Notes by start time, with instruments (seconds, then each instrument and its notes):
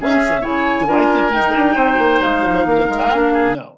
0.00 bassoon C#4, clarinet C#4, oboe G#4, flute E5
0.40 bassoon C#3, clarinet E4, oboe C#5, flute G#5
0.87 bassoon D4, clarinet F4, oboe A#4
1.31 clarinet D#4, bassoon D#4, flute G5
1.55 bassoon D4
1.74 bassoon C4, oboe C5
1.98 bassoon A#3
2.21 bassoon G#3, flute F5
2.44 bassoon F3
2.65 bassoon A#3, oboe A#4
2.89 bassoon G#3
3.11 bassoon A#3, clarinet D4
3.33 oboe G#4